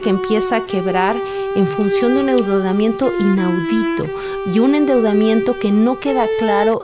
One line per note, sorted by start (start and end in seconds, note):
0.00 0.67 F#4
0.68 3.03 G4
3.03 3.36 F4
3.36 4.04 E4
4.04 6.04 G4
6.04 6.72 A4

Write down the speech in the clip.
que empieza a quebrar en función de un endeudamiento inaudito y un endeudamiento que no queda claro